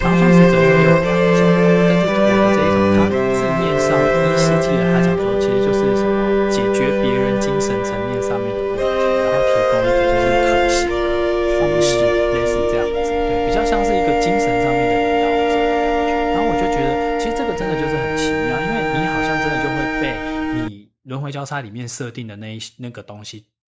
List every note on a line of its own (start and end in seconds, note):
0.00 0.53 F3
0.00 1.01 G4
0.00 1.03 C5
0.00 2.06 C5
0.53 1.02 E3
1.01 2.05 F3
1.01 2.05 A4
1.01 3.11 D5
2.06 2.58 G3
2.06 9.82 G4
2.06 3.09 B4
2.58 3.10 G2
3.09 3.62 C3
3.09 5.16 C5
3.09 5.16 E5
3.62 4.12 D3
4.12 4.64 E3
4.65 5.17 F3
5.16 8.80 G3
5.16 8.76 B4
5.16 8.78 D5
8.76 9.31 C4
8.76 10.83 C5
8.76 9.81 D#5
9.34 9.82 A#3
9.82 10.83 A3
9.82 12.92 F4
9.82 10.87 F5
10.83 17.56 A#3
10.83 20.68 A#4
10.89 12.93 D5
12.92 17.58 D4
12.92 17.58 F5
17.58 19.64 D#3
17.58 20.68 D#4
17.58 20.68 G5
19.64 20.68 D#4